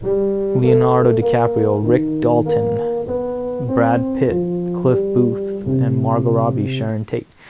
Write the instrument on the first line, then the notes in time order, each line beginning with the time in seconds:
tuba
0.02 G3
0.63 A3
1.21 A#3
1.83 D#3
2.45 A#3
3.07 B3
3.68 C4
4.29 F3
4.88 G3
5.65 C3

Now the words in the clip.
Leonardo DiCaprio, Rick Dalton, Brad Pitt, Cliff Booth, and Margot Robbie, Sharon Tate.